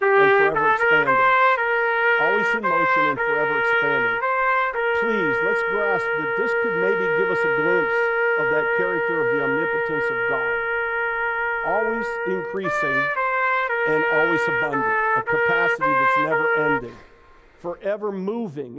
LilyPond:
\new Staff \with { instrumentName = "trumpet" } { \time 4/4 \tempo 4 = 114 g'4 a'8 ais'8 c''4 ais'4~ | ais'4 c''4 ais'2 | c''4 ais'2.~ | ais'1~ |
ais'1~ | ais'1 | d''4 c''4 ais'2 | a'4 ais'4 c''4 ais'4 | }